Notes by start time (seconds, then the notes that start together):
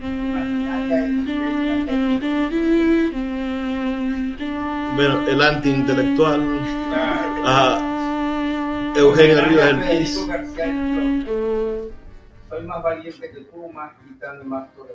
0.00 C4
1.26 D4
1.88 C4
2.21 D4
2.51 E4
3.12 C4
4.39 D4
5.62 C#4
6.23 D4
10.61 C#4
11.26 A3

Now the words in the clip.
imaginaria y fresca bueno, el antiintelectual, a Eugenio Rivas del PIS. Soy más valiente que tú, más gritando y más